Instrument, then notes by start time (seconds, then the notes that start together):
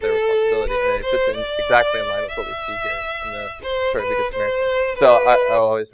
violin
0.01 A4
0.67 B4
1.02 C5
1.33 D5
2.28 E5
3.63 C5
3.98 B4
4.32 C5
4.95 B4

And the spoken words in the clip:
their responsibility. And it fits in exactly in line with what we see here in the story of the Good Samaritan. So I, I always